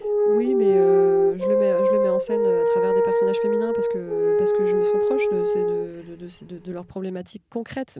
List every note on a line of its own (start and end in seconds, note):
0.00 0.43 G#4
0.43 1.34 G4
1.39 2.27 C5
2.27 4.07 A#4
4.07 5.88 G#4